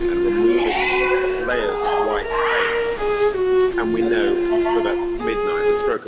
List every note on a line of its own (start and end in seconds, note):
0.00 0.73 F4
0.73 1.47 F#4
1.49 2.23 G#4
2.23 2.97 A#4
2.97 3.34 G#4
3.34 3.71 F#4
3.71 5.19 F4
5.19 5.93 G#4